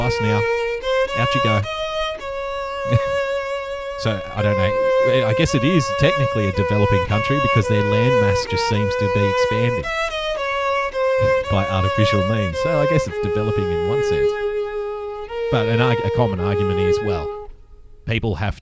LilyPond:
\new Staff \with { instrumentName = "violin" } { \time 4/4 \tempo 4 = 110 ais'4. c''8 cis''4 dis''4 | cis''1 | c''2 cis''2 | b'4 cis''4 b'4. ais'8 |
b'2 e''8 dis''8 cis''4 | c''4 cis''2 c''4 | gis'1 | ais'2 gis'2 | }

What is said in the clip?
us now. Out you go." So I don't know. I guess it is technically a developing country because their land mass just seems to be expanding by artificial means. So I guess it's developing in one sense. But an, a common argument is well, people have